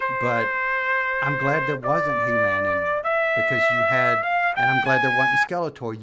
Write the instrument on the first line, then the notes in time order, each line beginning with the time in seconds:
trumpet
0.00 C5
1.83 D5
3.03 E5
4.23 F5
4.56 G5
4.85 G#5